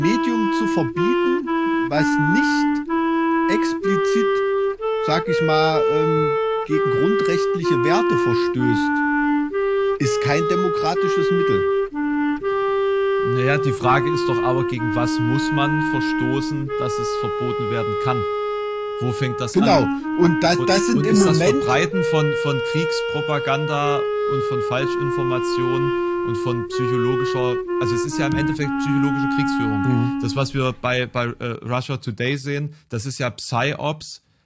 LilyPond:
\new Staff \with { instrumentName = "clarinet" } { \time 4/4 \tempo 4 = 63 e'4 f'8 e'8 d'4 e'4 | g'4 a'8 ais'8 a'4 g'4 | f'4 d'4 g'8 gis'4 g'8~ | g'8 d'8 g'4. f'4 dis'8~ |
dis'4. gis'2~ gis'8~ | gis'8 cis'8 dis'8 f'8 fis'8 gis'8 ais'4~ | ais'4 gis'4 f'2 | fis'4 f'8 dis'8 cis'2 | }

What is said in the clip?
Medium zu verbieten, was nicht explizit, sag ich mal, ähm, gegen grundrechtliche Werte verstößt, ist kein demokratisches Mittel. Naja, die Frage ist doch aber, gegen was muss man verstoßen, dass es verboten werden kann? Wo fängt das an? Genau. Und das, das sind und im ist das Moment. Verbreiten von, von Kriegspropaganda und von Falschinformationen und von psychologischer, also es ist ja im Endeffekt psychologische Kriegsführung. Mhm. Das, was wir bei, bei äh, Russia Today sehen, das ist ja Psyops